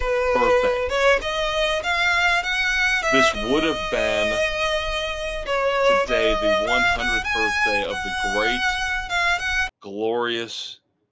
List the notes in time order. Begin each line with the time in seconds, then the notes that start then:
0.00 B4
0.89 C#5
1.21 D#5
1.83 F5
2.43 F#5
3.02 E5
3.33 D#5
5.46 C#5
6.08 D#5
6.67 F5
6.99 F#5
7.23 G#5
7.90 F#5
9.09 F5
9.38 F#5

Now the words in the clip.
birthday. This would have been today the 100th birthday of the great, glorious